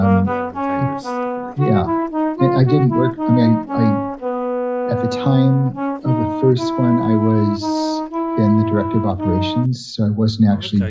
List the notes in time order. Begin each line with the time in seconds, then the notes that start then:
0.00 A#3
0.25 B3
0.53 C#4
1.02 B3
1.57 F#4
1.83 E4
2.10 D#4
2.35 F4
2.63 F#4
2.87 E4
3.14 D#4
3.64 C#4
4.19 B3
5.72 C#4
6.01 D#4
6.54 E4
7.58 D#4
8.08 E4
9.14 D#4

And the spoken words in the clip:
Um, up there are my favorites, definitely. Yeah, I didn't work. I mean, I, I at the time of the first one, I was then the director of operations, so I wasn't actually okay.